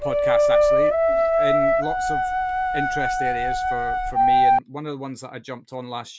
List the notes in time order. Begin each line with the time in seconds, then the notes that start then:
0.00 D5
0.91 E5
1.81 F#5
4.13 G5